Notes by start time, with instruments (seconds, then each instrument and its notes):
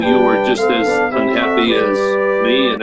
0.00 tuba G3, trombone D4, horn B4, trumpet G5
0.54 tuba A3, trombone C4, horn A4, trumpet F5
0.85 tuba B3, trombone D4
1.11 tuba C4, trombone E4, horn G4, trumpet E5
1.40 trombone F#4, horn A4
1.65 tuba G3, trombone G4, horn B4, trumpet D5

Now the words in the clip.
you were just as unhappy as me and